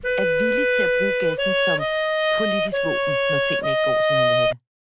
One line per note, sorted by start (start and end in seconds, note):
0.03 1.38 B4
1.38 1.79 C#5
1.79 2.69 D#5
2.72 3.62 C#5
3.62 4.52 D#5